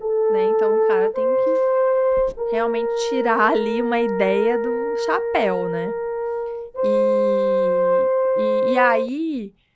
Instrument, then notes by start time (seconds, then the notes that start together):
horn
0.00 A4
1.14 C5
2.36 A#4
6.74 C5